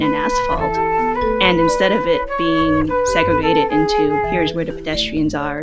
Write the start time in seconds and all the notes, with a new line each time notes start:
0.00 B4
0.59 A4
1.14 B4
2.27 C#5
2.88 B4
3.42 A4
3.69 G#4